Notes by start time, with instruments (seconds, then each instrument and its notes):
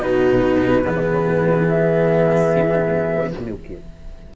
0.00 cello B2 D#4, horn F#4, flute B4
0.85 cello E3 B3, horn G#4
1.68 flute E5